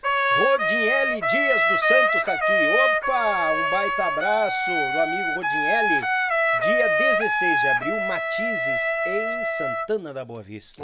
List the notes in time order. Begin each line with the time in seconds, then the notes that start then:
0.03 C#5
0.58 D#5
1.21 E5
1.81 D#5
2.08 E5
2.27 F#5
2.41 D#5
3.02 C#5
4.20 F#5
5.41 G#5
6.02 F#5
6.30 E5
6.60 D#5
7.20 G#5
7.80 E5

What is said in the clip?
Rodinelli Dias dos Santos tá aqui. Opa, um baita abraço do amigo Rodinelli. Dia 16 de abril, Matizes, em Santana da Boa Vista.